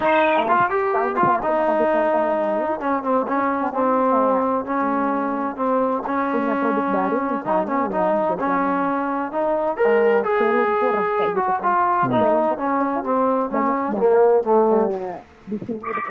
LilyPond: \new Staff \with { instrumentName = "trombone" } { \time 4/4 \tempo 4 = 129 dis'4 f'8 g'4 f'8 dis'4~ | dis'2 cis'8 c'8 cis'4 | c'2 cis'2 | c'4 cis'2. |
dis'8 cis'8 dis'4 cis'2 | dis'4 ais'4 gis'2~ | gis'8 fis'8 f'4 dis'4 cis'4 | c'4 cis'4 ais4 a4 | }